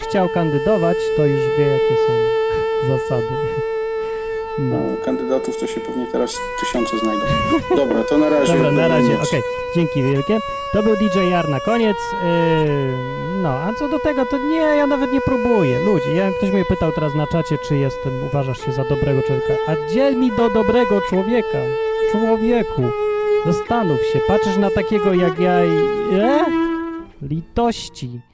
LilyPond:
\new Staff \with { instrumentName = "violin" } { \time 4/4 \tempo 4 = 71 a'1~ | a'2.~ a'8 b'8 | cis''4 b'2. | cis''2 ais'4 b'4~ |
b'1~ | b'2 a'2 | b'4 a'2 gis'4 | a'4. gis'16 fis'16 gis'4 e'4 | }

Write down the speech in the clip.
chciał kandydować, to już wie, jakie są zasady. No. No, kandydatów to się pewnie teraz tysiące znajdą. Dobra, to na razie. Dobra, na razie, okej. Dzięki wielkie. To był DJ Jar na koniec. Yy, no, a co do tego, to nie, ja nawet nie próbuję. Ludzie, ja, ktoś mnie pytał teraz na czacie, czy jestem, uważasz się za dobrego człowieka. A dziel mi do dobrego człowieka. Człowieku. Zastanów się, patrzysz na takiego jak ja i... E? Litości.